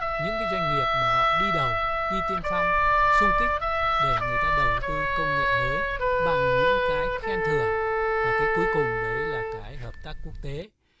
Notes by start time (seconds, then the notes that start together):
0.00 E5
2.43 D5
3.60 E5
4.20 D5
4.82 C#5
5.99 B4
7.22 A4